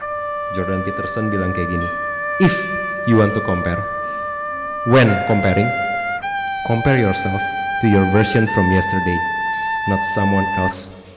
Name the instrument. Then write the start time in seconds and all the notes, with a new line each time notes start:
trumpet
0.00 D5
5.06 F5
6.22 G5
8.46 A5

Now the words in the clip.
Jordan Peterson bilang kayak gini. If you want to compare, when comparing, compare yourself to your version from yesterday, not someone else